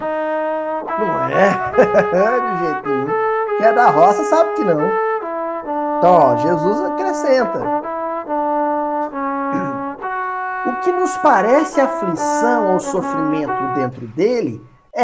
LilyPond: \new Staff \with { instrumentName = "trombone" } { \time 4/4 \tempo 4 = 138 dis'2 e'4 fis'4 | gis'4 fis'4. gis'8 a'4 | gis'2. a'4 | e'4 d'2.~ |
d'4 e'8 d'8 e'4 d'4~ | d'4 cis'2 fis'4~ | fis'2. e'4 | d'4. cis'16 b16 cis'4 fis'4 | }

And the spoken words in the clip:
Não é. de jeito nenhum. Quem é da roça sabe que não. Então, ó, Jesus acrescenta. O que nos parece aflição ou sofrimento dentro dele é